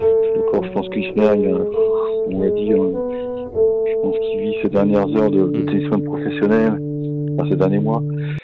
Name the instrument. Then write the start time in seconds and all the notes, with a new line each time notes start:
tuba
0.00 A3
0.55 F#3
1.17 G#3
1.73 A3
2.38 G#3
2.65 A3
2.92 B3
3.54 A3
4.70 D3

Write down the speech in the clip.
Je suis d'accord. Je pense qu'Isner, il a, on l'a dit, hein, je pense qu'il vit ses dernières heures de, de Mm. tennisman professionnel, enfin ces derniers mois.